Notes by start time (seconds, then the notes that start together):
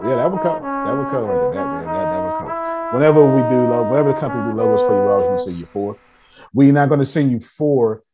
0.00 E4
0.34 D#4
0.61 C#4
1.26 B3
1.53 C#4
1.84 D#4
2.46 E4
3.03 D#4
4.26 C#4
4.56 B3